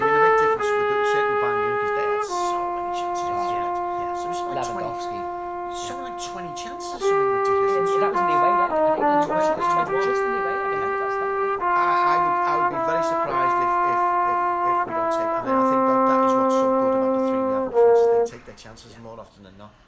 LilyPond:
\new Staff \with { instrumentName = "trombone" } { \time 4/4 \tempo 4 = 105 a'4 gis'2. | f'1~ | f'1~ | f'16 g'2 f'4 dis'8 d'16~ |
d'16 dis'8 f'8 g'2~ g'8.~ | g'16 f'2 e'4 f'8.~ | f'2 e'4 c'4~ | c'2. ais4 | }